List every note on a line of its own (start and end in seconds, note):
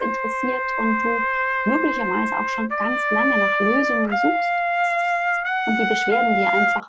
0.00 2.70 C5
2.70 4.06 D5
4.10 5.44 F5
5.44 6.11 F#5
6.11 6.79 F5